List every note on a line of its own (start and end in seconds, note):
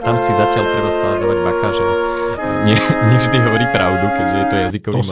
0.00 1.18 A3
0.00 2.37 F4
0.00 1.20 C5
0.00 0.59 F5
0.62 1.18 D#5
1.18 2.38 A#3
1.18 2.37 A#4
1.18 2.35 C#5
2.35 3.56 C4
2.35 3.54 D#4
2.35 4.70 G#4
2.35 3.52 D#5
3.53 4.13 C#4
3.53 4.70 C#4
3.53 4.70 F5
4.13 4.70 D#4